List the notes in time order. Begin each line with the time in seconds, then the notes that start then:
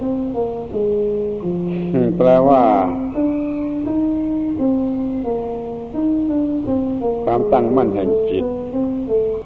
0.00 C4
0.34 A#3
0.72 G#3
1.42 F3
2.42 C4
3.14 D4
3.85 D#4
4.58 C4
5.24 A#3
5.93 D#4
6.28 D4
6.66 C4
7.00 A#3
7.34 G#3
7.69 G3
8.04 A3
8.38 B3
8.72 C4
9.07 A3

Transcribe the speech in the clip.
แปลว่าความตั้งมั่นแห่งจิต